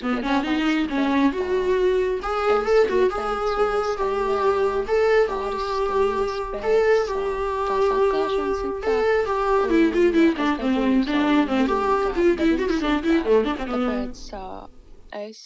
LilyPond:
\new Staff \with { instrumentName = "viola" } { \time 4/4 \tempo 4 = 136 b8 cis'8 dis'4 cis'4 fis'4~ | fis'4 gis'4 a'8 fis'8 gis'4~ | gis'4 g'2 a'4 | g'2. a'4 |
g'1 | a'4 g'4 e'8 f'8 e'8 d'8 | c'4 d'4 c'8 g'4 f'8 | e'8 fis'16 e'16 d'8 e'8 a8 d'16 c'16 b4 | }